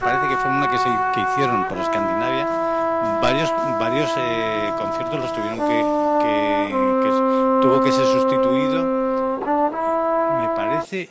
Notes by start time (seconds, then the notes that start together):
0.01 F#4
1.73 E4
5.57 D4
6.69 C4
9.45 D4
9.71 E4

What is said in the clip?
parece que fue una que, se, que hicieron por Escandinavia varios, varios eh, conciertos los tuvieron que, que, tuvo que ser sustituido me parece,